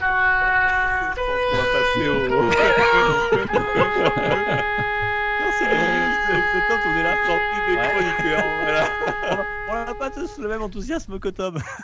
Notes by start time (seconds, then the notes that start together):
0.00 F#4
1.16 B4
2.30 A#4
3.48 G#4